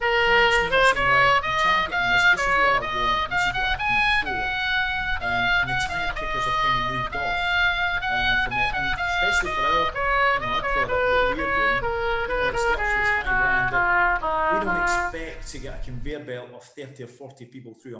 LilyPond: \new Staff \with { instrumentName = "oboe" } { \time 4/4 \tempo 4 = 127 ais'4. c''8 cis''4 dis''4 | f''4 cis''4 dis''4 f''8 fis''8 | gis''4 fis''2 f''4 | fis''8 f''8 dis''2 f''4~ |
f''4 fis''4 gis''8 fis''8 f''4 | dis''4 cis''4 dis''8 cis''8 b'4 | cis''4 ais'4 b'8 ais'8 gis'4 | fis'4 f'4 dis'4 f'4 | }